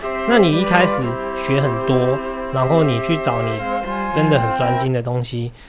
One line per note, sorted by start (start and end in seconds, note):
0.00 0.50 C4
0.00 0.77 G4
0.00 0.51 C5
0.00 0.52 E5
0.50 1.01 G3
0.50 1.03 B4
0.50 1.02 D5
0.79 1.02 F4
1.02 3.36 C4
1.02 2.56 E4
1.02 2.57 G4
1.02 2.56 C5
2.56 3.58 G4
2.56 4.61 C5
2.56 3.58 E5
3.36 3.57 A#3
3.57 3.83 G#3
3.57 3.83 C4
3.57 3.84 F5
3.85 4.11 G3
3.85 4.60 F4
3.85 4.35 G#5
4.12 4.38 F3
4.35 4.88 C4
4.35 4.86 G5
4.60 4.85 E4
4.60 4.87 A#4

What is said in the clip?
那你一开始学很多，然后你去找你真的很专精的东西，